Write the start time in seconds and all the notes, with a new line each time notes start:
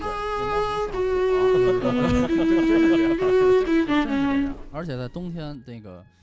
0.00 G#4
0.93 F#4
1.81 B3
2.28 E4
3.18 F#4
3.66 E4
3.87 D4
4.06 C#4